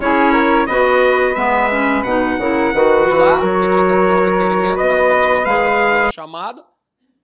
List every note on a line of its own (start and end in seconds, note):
0.00 0.67 C#4
0.00 0.69 E4
0.00 0.32 G#4
0.00 0.66 C#5
0.32 0.66 A#4
0.66 1.35 B3
0.66 1.35 F#4
0.66 2.38 B4
0.66 1.34 D#5
1.34 2.04 G#3
1.34 1.69 B3
1.34 2.03 E5
1.70 2.04 C#4
2.03 2.38 B2
2.03 2.41 D#4
2.03 3.39 F#5
2.38 2.72 C#3
2.38 2.74 E4
2.38 2.73 A#4
2.73 3.07 D#3
2.73 5.46 F#4
2.73 3.40 B4
3.09 3.41 E3
3.40 4.78 F#3
3.40 4.75 A#4
3.40 4.77 C#5
4.75 5.45 B3
4.75 6.11 B4
4.75 5.45 D#5
5.45 6.11 G#3
5.45 6.11 G#4
5.45 6.11 F5